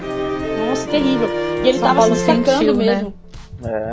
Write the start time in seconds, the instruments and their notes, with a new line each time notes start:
0.00 cello C3, viola D#4, violin G4 D#5
0.43 violin A4
0.86 cello D3, viola F4, violin A#4 D5
1.32 cello D#3
1.74 cello F3, violin A4 C5
2.39 viola D#4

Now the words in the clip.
Nossa, terrível. E ele São tava Paulo se destacando sentiu, né? mesmo. Né?